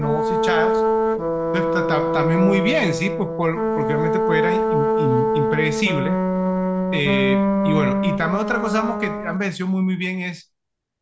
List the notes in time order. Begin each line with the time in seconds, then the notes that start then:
0.00 A3
1.17 E3
3.53 A3
5.83 F#3
7.04 G3
8.19 G#3